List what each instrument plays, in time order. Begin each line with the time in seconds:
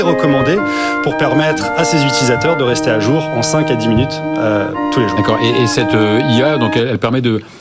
0.00 tuba C4, trombone G#4, horn C5, trumpet D#5
0.53 tuba D4, trombone F4, horn A#4, trumpet F5
1.08 tuba D#4, trombone D#4, trumpet G5
1.58 tuba A#3, trombone D4, trumpet F5
2.63 tuba D#3, trombone D#4, trumpet G5
4.21 tuba D#4
4.73 tuba D4, trombone F4, trumpet A#5
5.50 trumpet G#5
5.77 tuba D#4, trombone D#4, trumpet G5
6.55 trumpet G#5